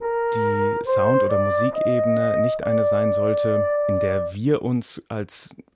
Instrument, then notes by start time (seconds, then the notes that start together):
horn
0.00 A#4
0.85 C5
1.28 D5
1.73 D#5
2.62 D5